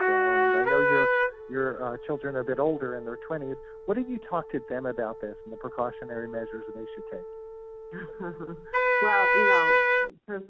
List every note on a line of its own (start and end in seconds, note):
0.00 0.65 F#4
0.65 1.31 B4
1.31 8.72 A4
8.72 10.07 B4